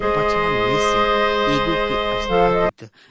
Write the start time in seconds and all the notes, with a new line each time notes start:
0.00 G#3 G#4 C5 D#5
2.28 F3 A4 F5
2.51 D#5